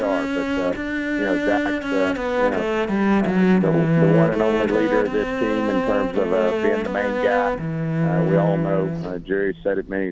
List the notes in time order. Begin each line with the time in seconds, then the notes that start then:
0.00 C#4
0.75 D4
1.81 C#4
2.16 B3
2.55 A3
2.88 G3
3.25 F#3
3.61 E3
4.32 A3
4.70 B3
5.06 C4
6.14 A3
6.85 B3
7.58 E3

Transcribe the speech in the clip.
are. But uh, you know, Dak's uh, you know uh, the the one and only leader of this team in terms of uh, being the main guy. Uh, we all know uh, Jerry said it many